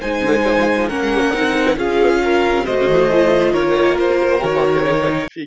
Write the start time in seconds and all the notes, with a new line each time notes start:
0.00 G#3 D#4 C5 G#5
0.87 A#3 C#4 A#4 F#5
1.33 C4 D#4
1.76 C#4 F4 G#4 F5
2.23 A#4
2.65 A3 F#4 C5 D#5
3.10 F4
3.52 A#3 A#4 C#5
3.99 C5
4.39 D#3 F#4 C#5
4.87 D#4